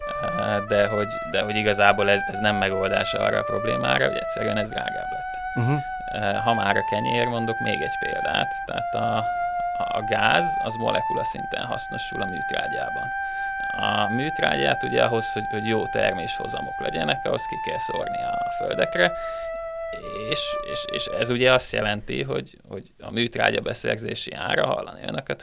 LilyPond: \new Staff \with { instrumentName = "flute" } { \time 4/4 \tempo 4 = 90 d''4 e''4 fis''4 g''8 fis''8 | e''4 d''4 e''4 fis''4~ | fis''4. g''8 a''4 g''4~ | g''4 f''2 g''4 |
a''4 g''2.~ | g''1~ | g''2 a''4 f''4 | e''2 d''2 | }